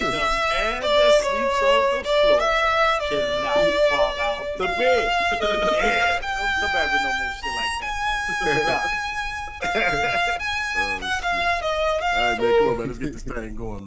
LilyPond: \new Staff \with { instrumentName = "violin" } { \time 4/4 \tempo 4 = 150 e''2 d''4 cis''4~ | cis''4 d''4 e''4. d''8~ | d''2.~ d''8 f''8~ | f''4. dis''4 f''4 g''8~ |
g''2~ g''8 ais''4 gis''8~ | gis''1 | f''2 gis''4. fis''8 | f''4 dis''4 f''4 ais'4 | }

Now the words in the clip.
the man that sleeps on the floor cannot fall out the bed. Yeah, don't come back with no more shit like that, man. Nah. Oh shit. All right, man. Come on, man. Let's get this thing going,